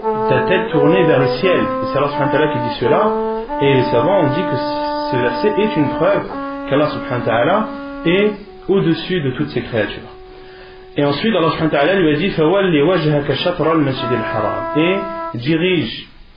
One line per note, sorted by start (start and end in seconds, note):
0.00 0.69 A3
0.69 1.39 B3
1.40 2.09 C4
2.09 2.79 D4
2.80 3.47 A3
3.47 6.26 D4
6.31 8.39 C#4
8.39 13.96 F#4
13.96 15.35 E4